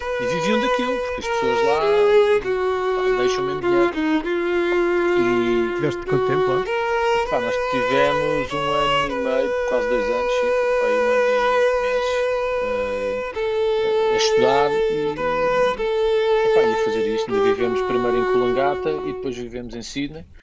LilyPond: \new Staff \with { instrumentName = "violin" } { \time 4/4 \tempo 4 = 99 b'2 ais'4 gis'4 | fis'2 f'8 dis'8 f'4~ | f'2 fis'4 ais'4 | b'2 cis''4 b'4~ |
b'1~ | b'2 a'2~ | a'4 b'4 a'2~ | a'8 g'8 fis'2. | }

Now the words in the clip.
E viviam daquilo, porque as pessoas lá pá, deixam mesmo dinheiro. E... Tiveste quanto tempo lá? Pá, nós tivemos um ano e meio, quase dois anos, sim, foi pá, um ano e oito meses uh, a estudar e epá, ia fazer isto. Ainda vivemos primeiro em Kulangata e depois vivemos em Sydney.